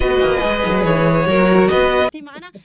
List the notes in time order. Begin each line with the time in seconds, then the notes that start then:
0.00 B3 F#4 B4 D#5
0.20 A#3
0.42 G#3 G#4
0.64 F#3
0.84 E3 C#5
1.26 F#3 F#4 A#4
1.68 B3 B4 D#5